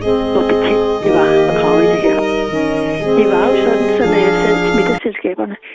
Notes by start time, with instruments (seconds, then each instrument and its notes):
0.00 tuba G#3, saxophone C4, viola G#4, violin D#5
1.00 tuba D#3, saxophone A#3, viola G4
1.49 tuba F3, viola G#4
1.99 tuba G3, saxophone D#4, viola A#4
2.48 tuba D#3, saxophone C#4
3.00 tuba G#3, saxophone C4, viola G#4
3.49 tuba G3
4.00 tuba F3, saxophone D4, violin F5